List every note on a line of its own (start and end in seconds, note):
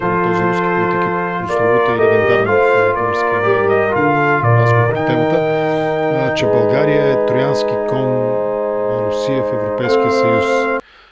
0.00 1.47 F3
0.00 1.97 F4
0.00 1.44 A4
0.00 1.48 C5
1.48 1.96 A#3
1.48 2.49 A#4
1.48 1.97 D5
1.96 2.21 A3
1.96 2.46 G4
1.96 2.45 D#5
2.22 2.46 G3
2.45 2.95 A3
2.45 3.42 F4
2.45 2.93 C5
2.45 2.95 F5
2.93 3.44 A#3
2.93 4.15 A#4
2.93 3.69 D5
3.42 3.94 G3
3.42 3.90 G4
3.69 3.93 D#5
3.90 4.41 D3
3.90 4.88 F4
3.90 4.43 F5
4.15 4.39 A4
4.41 4.90 A#2
4.41 6.39 A#4
4.41 4.92 D5
4.90 6.37 D#3
4.90 9.82 D#4
4.90 6.40 G5
6.38 9.82 G#3
6.38 7.86 B4
6.38 9.82 G#5
7.88 10.80 C5
9.82 10.80 A3
9.82 10.80 C4
9.82 10.80 F5